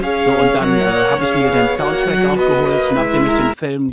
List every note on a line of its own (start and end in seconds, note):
0.00 0.59 C#4
0.00 0.60 G#4
0.00 2.36 C#5
0.00 0.61 F5
0.60 0.87 F#3
0.60 1.19 A#4
0.60 1.20 F#5
0.87 1.17 A#3
1.17 1.46 C#4
1.17 1.77 G#4
1.17 1.77 F5
1.50 1.79 B3
1.77 2.06 A#3
1.77 2.95 F#4
1.77 2.36 F#5
2.06 2.35 F#3
2.35 2.65 B3
2.35 3.24 B4
2.35 2.95 D#5
2.67 2.95 A#3
2.95 3.54 G#3
2.95 3.54 E4
2.95 3.54 E5
3.26 3.54 A#4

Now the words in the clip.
So, und dann äh, habe ich mir den Soundtrack auch geholt, nachdem ich den Film